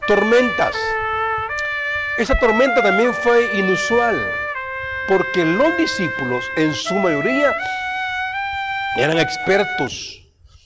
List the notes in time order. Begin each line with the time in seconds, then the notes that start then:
0.01 D5
0.73 A4
1.48 D5
2.28 E5
2.66 F5
3.03 D5
4.54 C5
6.85 E5
7.59 F#5
8.33 G5
9.13 F#5